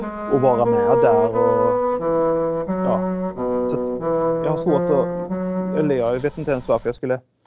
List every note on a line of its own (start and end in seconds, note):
0.00 0.63 G#3
0.63 1.30 A#3
1.32 1.98 B3
1.98 2.65 E3
2.66 3.33 F#3
3.34 3.99 B2
3.99 4.65 E3
4.65 5.28 F3
5.28 5.95 F#3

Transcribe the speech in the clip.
att vara med där. Och, ja, så jag har svårt att eller jag vet inte ens varför jag skulle